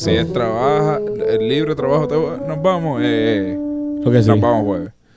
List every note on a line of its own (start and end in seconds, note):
0.01 0.28 E3
0.28 0.57 F#3
0.60 1.18 G#3
1.18 1.76 A3
1.78 2.36 B3
2.36 2.95 C#4
2.95 4.86 D4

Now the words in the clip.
Si es trabaja, el libre trabajo, te- nos vamos. Eh, Creo que sí. Nos vamos jueves.